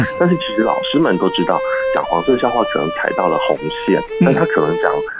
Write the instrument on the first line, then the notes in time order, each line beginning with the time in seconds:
violin
0.00 C5
1.03 A#4
1.52 C5
2.03 D5
3.04 C5
3.57 A#4
4.09 A4